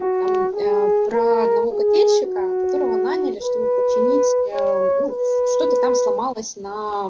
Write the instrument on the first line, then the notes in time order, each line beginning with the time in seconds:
horn
0.00 F#4
0.53 G#4
1.12 A#4
1.71 G#4
2.23 F#4
3.40 B4
4.51 C#5
5.08 B4